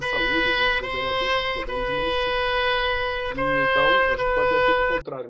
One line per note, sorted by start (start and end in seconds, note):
0.01 0.82 B4
0.82 1.65 C5
1.68 3.34 B4
3.36 4.17 C5
4.17 5.00 B4